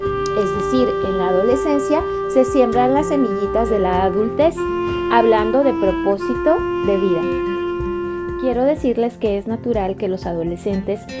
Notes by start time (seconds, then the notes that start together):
0.00 G4
4.54 F4
5.60 E4
6.17 F4